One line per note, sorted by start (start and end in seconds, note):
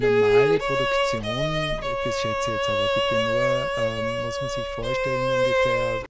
0.00 0.59 G#4
0.59 1.20 C#5
1.23 1.81 D#5
1.81 4.83 C#5
4.83 6.04 C5